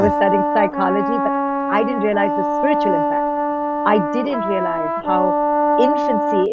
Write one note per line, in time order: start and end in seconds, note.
0.00 0.71 D4
0.71 2.12 C#4
2.12 4.28 D4
4.31 5.04 E4
5.04 6.46 D4